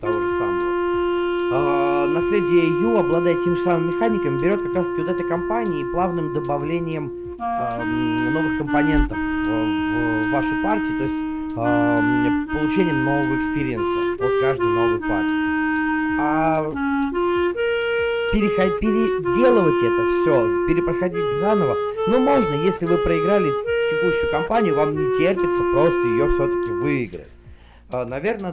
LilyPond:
\new Staff \with { instrumentName = "clarinet" } { \time 4/4 \tempo 4 = 71 f'1~ | f'1~ | f'8. ais8 dis'4 d'8 dis'4~ dis'16~ | dis'4.~ dis'16 d'4 dis'4~ dis'16~ |
dis'16 f'8 g'8 f'8 dis'2 cis'16~ | cis'16 f'8 ais'4 gis'8 fis'8 f'4~ f'16~ | f'4 gis'4 a'4 gis'4 | ais'4 gis'8 fis'8 f'2 | }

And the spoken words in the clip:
того же самого, э, наследие Ю обладает тем же самым механиками, берет как раз таки вот этой кампании и плавным добавлением э, новых компонентов в, в вашей партии, то есть э, получением нового experience а от каждой новой партии. А переход, переделывать это все, перепроходить заново, ну можно, если вы проиграли текущую кампанию, вам не терпится просто ее все-таки выиграть. А, наверное,